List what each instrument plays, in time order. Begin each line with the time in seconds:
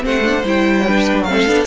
0.00 cello A3, viola C4, violin C5 F#5
0.23 viola D4
0.43 cello G3, viola E4, violin G5
0.85 viola D4, violin B4
1.22 cello A3, viola C4, violin F5
1.29 violin A4
1.46 cello B3, viola D4